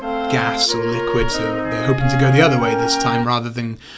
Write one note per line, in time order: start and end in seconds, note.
0.00 0.65 A3
0.00 0.65 C4
0.00 0.66 C5
0.00 0.67 F5
0.65 1.31 A#3
0.65 1.29 F4
0.65 1.63 A#4
0.65 1.32 C#5
1.29 1.96 C4
1.29 1.94 D#4
1.29 1.97 D#5
1.63 2.61 G#4
1.96 3.25 C#4
1.96 2.59 C#4
1.96 2.59 F5
2.59 3.24 A#3
2.59 3.25 A#4
2.59 3.24 G5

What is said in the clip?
gas or liquid. So they're hoping to go the other way this time rather than